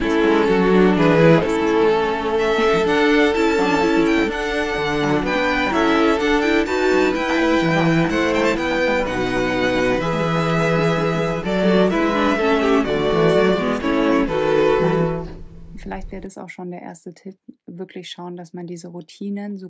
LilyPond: <<
  \new Staff \with { instrumentName = "violin" } { \time 4/4 \tempo 4 = 126 a'2 b'4 a'4~ | a'4 e''4 fis''4 a''4~ | a''8 g''8 fis''2 g''4 | e''4 fis''8 g''8 a''4 g''4~ |
g''4 fis''8 g''16 a''16 g''4 fis''4~ | fis''4 e''2. | d''4 e''2 d''4~ | d''4 cis''4 b'2 | }
  \new Staff \with { instrumentName = "violin" } { \time 4/4 e'4 fis'4 gis'4 e'4 | a'1~ | a'2. b'4 | a'2 b'2~ |
b'4 c''4 b'2~ | b'1 | a'4 b'4 a'8 g'8 fis'4~ | fis'4 e'4 a'2 | }
  \new Staff \with { instrumentName = "viola" } { \time 4/4 cis'4. d'4 e'8 cis'4~ | cis'2 d'4 e'8 d'8 | e'4 d'2. | e'4 d'8 e'8 fis'4 e'4~ |
e'2. dis'4~ | dis'4 gis'2. | a'8 fis'8 e'8 d'8 cis'4 a4~ | a8 b8 cis'4 fis'2 | }
  \new Staff \with { instrumentName = "cello" } { \time 4/4 a8 gis8 fis4 e4 a4~ | a2 d'4 cis'4~ | cis'4 d'4 d4 b4 | cis'4 d'4 dis'4 e'4 |
e4 a4 b4 b,4~ | b,4 e2. | fis4 gis4 a4 d8 e8 | fis8 gis8 a4 dis4 e4 | }
>>